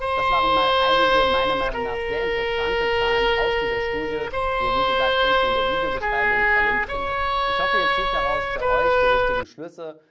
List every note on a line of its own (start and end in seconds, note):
0.00 1.71 C5
1.73 4.30 A#4
4.32 6.00 C5
6.00 6.86 G#4
6.88 8.59 C#5
8.60 9.43 B4